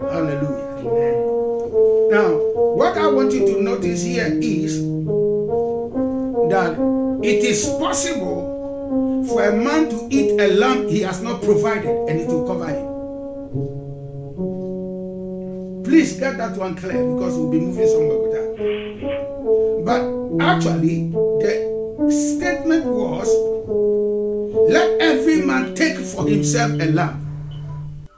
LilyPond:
\new Staff \with { instrumentName = "tuba" } { \time 4/4 \tempo 4 = 71 cis'4 ais4 a4 ais8 gis8 | g8 f8 dis4 gis8 ais8 c'8 ais8 | c'8 gis8 cis'4. c'8 ais4 | gis4 fis8 gis8 ais8 b8 cis'4 |
cis4 fis2. | b4 a4 gis8 cis'8 a8 b8 | e4 a4 d'8 cis'8 b8 a8 | gis4 a4 fis4 d4 | }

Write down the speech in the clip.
Hallelujah. Amen. Now, what I want you to notice here is that it is possible for a man to eat a lamb he has not provided and it will cover him. Please get that one clear because we'll be moving somewhere with that. But actually, the statement was let every man take for himself a lamb.